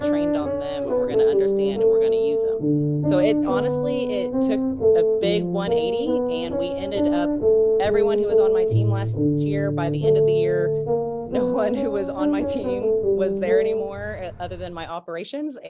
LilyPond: \new Staff \with { instrumentName = "tuba" } { \time 4/4 \tempo 4 = 138 d'4 cis'4 b8 a8 g4 | a2 d4 d'4 | b2 c'4 a4 | f4 ais4 b4 cis'4 |
d'4 a4 gis4 a4 | a,4 d2 a4~ | a4 ais4 b4 cis'4 | d'8 cis'8 b8 a8 g4 a4 | }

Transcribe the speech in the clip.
trained on them, and we're going to understand and we're going to use them. So it honestly, it took a big 180, and we ended up everyone who was on my team last year by the end of the year no one who was on my team was there anymore uh, other than my operations